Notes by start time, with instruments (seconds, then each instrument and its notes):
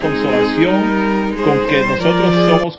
0.00 cello G#3, viola C4, violin D#4 G#4
0.66 cello G3, viola D#4, violin A#4
1.30 cello G#3, violin G#4
1.37 violin C5
1.68 cello G3, violin C5
1.98 cello F3, viola F4, violin A#4 D5
2.35 violin G#4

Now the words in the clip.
consolación con que nosotros somos